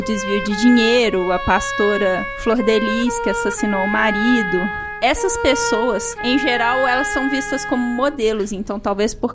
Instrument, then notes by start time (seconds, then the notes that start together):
oboe
0.00 C5
0.49 G#4
1.02 C#5
2.57 C5
3.05 A#4
3.56 G#4
5.15 A#4
6.16 G#4